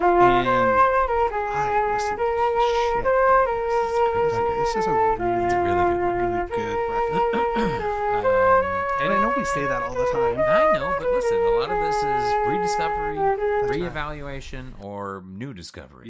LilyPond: \new Staff \with { instrumentName = "flute" } { \time 4/4 \tempo 4 = 139 f'4 c''4. ais'8 gis'4~ | gis'4 ais'2 c''4 | ais'2. a'4 | f'2. ais'4~ |
ais'2 gis'4 c''4 | cis''2. b'8 ais'8 | dis''4 cis''8 b'8 ais'4 gis'4~ | gis'2~ gis'8 g'8 gis'4 | }